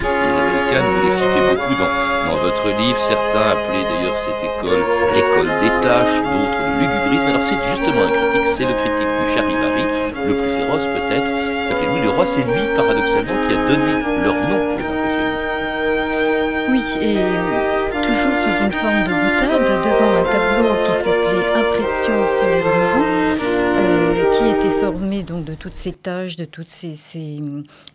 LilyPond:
<<
  \new Staff \with { instrumentName = "violin" } { \time 4/4 \tempo 4 = 77 cis''4. dis''8 f''4 dis''4~ | dis''2 cis''4 dis''4 | f''2 g''4 gis''4~ | gis''4 f''2. |
g''4 gis''2 g''4~ | g''2 dis''4 f''4 | g''8 f''8 dis''4 f''8 dis''8 d''4 | c''2 ais'2 | }
  \new Staff \with { instrumentName = "saxophone" } { \time 4/4 gis'4 ais'8 c''8 cis''4 c''4~ | c''2 ais'4 gis'4~ | gis'2 ais'4 c''4~ | c''4 gis'2. |
ais'4 gis'4 ais'2~ | ais'1~ | ais'4 c''2 ais'4~ | ais'4 a'4 f'4 g'4 | }
  \new Staff \with { instrumentName = "cello" } { \time 4/4 f'4 fis'4 gis'2~ | gis'2 f'8 fis'8 f'8 dis'8 | cis'2. dis'4~ | dis'4 cis'2.~ |
cis'4 dis'4 ais4 dis'4~ | dis'2 g'4 f'4 | dis'8 f'8 g'4 f'2 | g'4 f'8 dis'8 d'4 dis'4 | }
  \new Staff \with { instrumentName = "bassoon" } { \time 4/4 cis'4 fis4 cis4 gis4~ | gis2 ais4 c'4 | cis'2 ais4 gis4~ | gis4 cis4 cis'4 b4 |
ais4 c'4 d'4 dis'4 | dis2 dis'4 d'4 | dis'8 d'8 c'8 ais8 a4 ais4 | dis4 f4 ais,4 dis4 | }
>>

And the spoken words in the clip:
Isabelle Kahn, vous les citez beaucoup dans, dans votre livre. Certains appelaient d'ailleurs cette école l'école des tâches, d'autres le lugubrisme. Alors c'est justement un critique, c'est le critique du charivari, le plus féroce peut-être, s'appelait Louis Leroy. C'est lui, paradoxalement, qui a donné leur nom aux impressionnistes. Oui, toujours sous une forme de boutade, devant un tableau qui s'appelait Impression soleil levant. Euh, qui était formé donc de toutes ces taches, de toutes ces, ces,